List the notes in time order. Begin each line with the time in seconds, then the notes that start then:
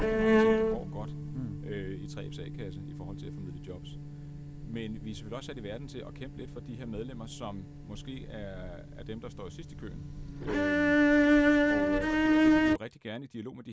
0.00 A3
0.74 D3
10.53 D4
12.01 D#4